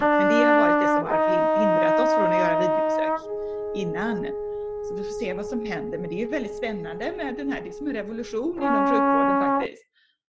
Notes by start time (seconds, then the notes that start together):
0.00 D4
1.10 D#4
3.20 G#4
8.57 C#4